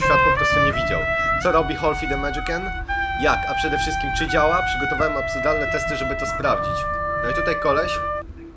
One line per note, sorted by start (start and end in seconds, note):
0.00 0.35 C5
0.35 0.71 D5
0.72 1.40 E5
1.40 2.83 F#5
2.87 4.28 G5
4.28 4.99 F#5
4.99 6.42 E5
6.44 8.22 D5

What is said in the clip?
świat po prostu nie widział. Co robi Holfi the Magician? Jak? A przede wszystkim czy działa? Przygotowałem absurdalne testy, żeby to sprawdzić. No i tutaj koleś